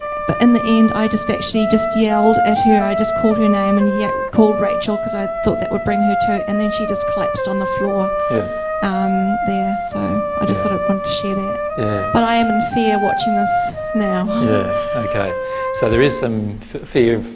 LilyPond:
\new Staff \with { instrumentName = "flute" } { \time 4/4 \tempo 4 = 118 d''2. e''4 | f''4 g''8 e''4 d''4 c''8~ | c''8 d''4 e''2 f''8~ | f''8 dis''4 d''4 c''4 d''8~ |
d''8 dis''4 f''2 d''8~ | d''2. dis''4 | f''4 g''4 f''4 dis''4 | d''2 c''2 | }